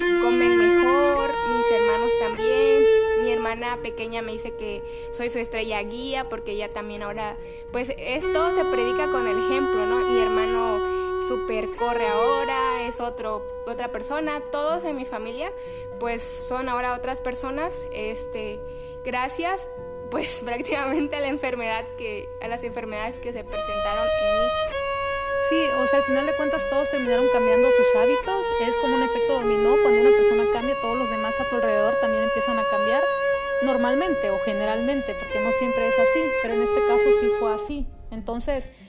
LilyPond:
\new Staff \with { instrumentName = "violin" } { \time 4/4 \tempo 4 = 51 f'4 ais'4 a'4 ais'4~ | ais'2. fis'4~ | fis'2 ais'4 b'4~ | b'1~ |
b'1 | dis''4 cis''2 b'4 | ais'4 gis'4 cis''2~ | cis''2 c''4 gis'4 | }